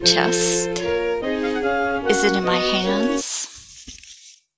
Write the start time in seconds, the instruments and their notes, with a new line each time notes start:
0.00 tuba F3, viola F4, violin A4, clarinet C5
0.77 tuba A#3, violin A#4, clarinet C#5
1.21 tuba C4, viola D#4, violin G#4, clarinet D#5
1.42 clarinet F5
1.53 clarinet F#5
1.61 tuba C#4, viola C#4, clarinet F5
2.02 tuba A#3, violin F#4, clarinet F#5
2.42 viola B3, tuba B3, clarinet D#5
2.82 tuba A#3, viola C#4, clarinet C#5